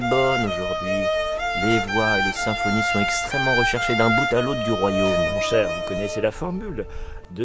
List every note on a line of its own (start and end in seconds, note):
0.00 0.46 F5
0.46 1.39 D#5
1.39 1.86 F5
1.87 2.34 G5
2.35 3.29 F5
3.30 3.75 G5
3.75 4.34 F5
4.35 6.24 D#5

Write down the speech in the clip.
bonne aujourd'hui. Les voix et les symphonies sont extrêmement recherchées d'un bout à l'autre du royaume. Mon cher, vous connaissez la formule. De